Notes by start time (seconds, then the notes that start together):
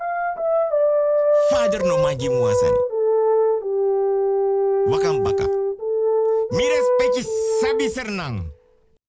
0.00 F5
0.36 E5
0.71 D5
1.79 C5
2.18 B4
2.89 A4
3.61 G4
5.78 A4
6.49 B4
7.24 A4